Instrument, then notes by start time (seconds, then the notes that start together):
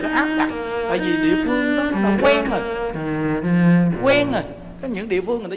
cello
0.00 D#4
0.49 A#3
0.98 D#4
1.47 D4
1.93 G3
2.21 A3
2.47 A#3
2.94 D#3
3.42 F3
3.94 A#2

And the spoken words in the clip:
có áp đặt, tại vì địa phương đó nó đã quen rồi. Quen rồi. Có những địa phương người